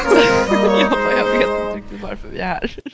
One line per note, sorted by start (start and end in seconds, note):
0.00 0.27 A#3
0.00 0.22 C#4
0.00 0.47 F4
0.00 0.46 A#4
0.25 0.46 G#3
0.25 0.48 C4
0.46 0.90 G3
0.46 0.90 A#3
0.46 1.80 D#4
0.46 0.67 D#5
0.67 0.90 C#5
0.90 1.78 G#3
0.90 1.81 G#3
0.90 1.78 C5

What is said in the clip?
jag bara, jag vet inte riktigt varför vi är här.